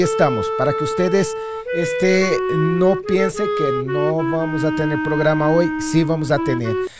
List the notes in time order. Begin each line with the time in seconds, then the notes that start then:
0.00 A4
1.65 B4
2.19 F#4
3.03 G#4
3.16 A4
3.33 G#4
3.85 F#4
4.15 E4
4.37 D#4
6.33 E4
6.61 F#4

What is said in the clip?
estamos para que ustedes este, no piensen que no vamos a tener programa hoy, sí vamos a tener.